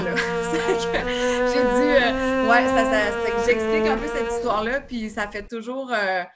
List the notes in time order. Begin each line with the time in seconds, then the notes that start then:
0.00 A#3
1.01 B3
2.01 C4
2.99 A#3
3.51 A3
3.97 A#3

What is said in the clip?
là. J'ai dû. euh, ouais, ça, ça, que j'explique un peu cette histoire-là, puis ça fait toujours.